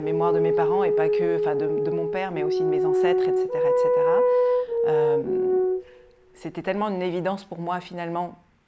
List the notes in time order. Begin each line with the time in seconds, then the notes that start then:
0.00 G#4
2.32 F#4
3.49 B4
4.68 A#4
5.24 F#4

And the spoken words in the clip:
mémoire de mes parents et pas que, enfin de, de, mon père, mais aussi de mes ancêtres, etc., etc. Euh, c'était tellement une évidence pour moi finalement